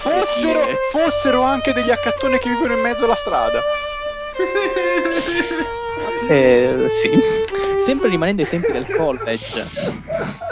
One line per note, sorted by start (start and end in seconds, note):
0.00 0.46 D5
0.46 0.94 C5
0.97 1.46 D5
1.46 1.94 D#5
1.94 2.18 D5
2.18 2.42 C5
2.42 2.66 A#4
2.66 2.89 C5
2.89 4.33 D5
4.33 5.30 C5
5.33 6.76 A#4
6.76 7.48 A4
7.50 7.98 G4
7.98 8.23 F#4